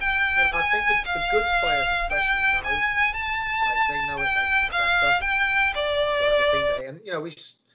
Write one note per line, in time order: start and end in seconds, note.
0.00 0.52 G5
0.52 1.05 G#5
1.05 2.09 F5
2.09 2.61 G5
2.64 3.13 G#5
3.13 4.17 A5
4.17 4.69 G5
4.71 5.21 F5
5.21 5.73 G5
5.74 6.78 D5